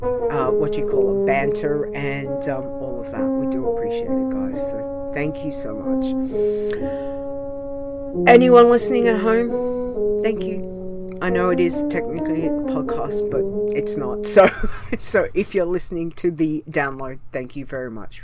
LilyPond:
\new Staff \with { instrumentName = "tuba" } { \time 4/4 \tempo 4 = 133 b8 ais8 gis4 g4 gis4~ | gis4 cis'2 c'4 | ais4 c'4 cis'2~ | cis'4 c'4 gis4 cis'4~ |
cis'2 f4 ais8 gis8 | fis4 b4 gis4 fis4~ | fis4 ais8 c'8 d'8 ais8 dis'8 d'8 | c'8 ais8 gis8 g8 gis2 | }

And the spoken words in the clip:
uh, what do you call it banter and um, all of that. We do appreciate it, guys. So thank you so much. Anyone listening at home, thank you. I know it is technically a podcast, but it's not. So, so if you're listening to the download, thank you very much.